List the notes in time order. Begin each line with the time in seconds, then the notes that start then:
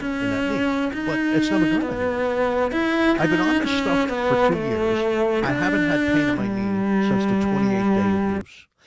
0.00 C#4
0.93 D#4
1.81 B3
2.71 E4
3.18 D#4
3.64 C#4
4.09 B3
4.52 A3
5.46 D4
6.37 G3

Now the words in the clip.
in that knee. But it's never gone anywhere. I've been on this stuff for two years, I haven't had pain in my knee since the 28th day of use.